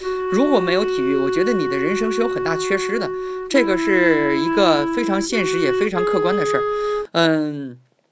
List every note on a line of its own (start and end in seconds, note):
0.00 3.51 F#4
3.51 5.27 E4
5.29 5.88 F#4
5.92 7.05 G#4